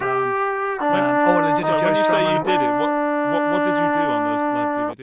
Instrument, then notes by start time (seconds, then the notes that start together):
trombone
0.00 G4
0.80 D4
1.62 D#4
2.46 D4